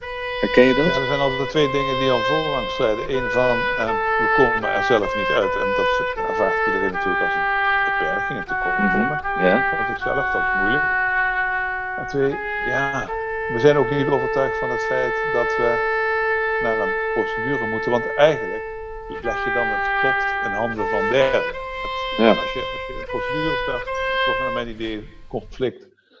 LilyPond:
\new Staff \with { instrumentName = "oboe" } { \time 4/4 \tempo 4 = 78 b'2 c''2 | b'4 a'4 g'8 c''8 b'4 | a'4 g'2 fis'4 | g'4 fis'2. |
gis'4 a'2.~ | a'1~ | a'4 g'2 a'8 b'8 | c''2 b'4 c''4 | }